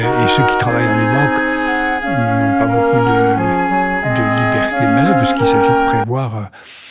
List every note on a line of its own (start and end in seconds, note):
0.00 0.67 D#4
0.00 0.63 F#4
0.00 0.65 A#4
0.00 0.67 F#5
0.63 2.02 C4
0.63 1.98 D#4
0.63 2.67 G#4
0.63 1.66 G#5
1.66 1.99 F#5
2.01 4.04 C#4
2.01 2.69 C#4
2.01 3.02 F5
2.67 3.36 A#3
2.67 3.35 A#4
3.03 3.37 F#5
3.36 3.69 F3
3.36 5.37 G#4
3.36 4.03 G#5
3.69 4.02 F#3
4.02 4.69 G#3
4.02 4.71 C4
4.02 4.70 D#5
4.70 5.03 C#4
4.70 6.04 C#4
4.70 5.38 F5
5.03 5.36 C4
5.37 6.04 A#3
5.37 6.04 A#4
5.37 6.04 G5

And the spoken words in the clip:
et ceux qui travaillent dans les banques n'ont pas beaucoup de, de liberté de manœuvre parce qu'il s'agit de prévoir euh,